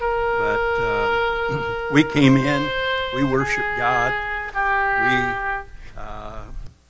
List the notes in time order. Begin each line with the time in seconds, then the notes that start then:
0.00 A#4
2.23 C5
3.39 G#4
4.53 G4